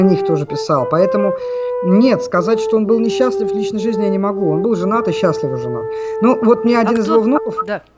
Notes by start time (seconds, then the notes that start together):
0.00 G4
0.47 A4
0.74 B4
0.95 C5
1.38 B4
2.33 A4
2.83 G4
3.75 A4
4.23 G4
4.69 A4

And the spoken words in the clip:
них тоже писал. Поэтому нет, сказать, что он был несчастлив в личной жизни, я не могу. Он был женат и счастливо женат. Ну, вот мне один а из кто... его внуков... Да,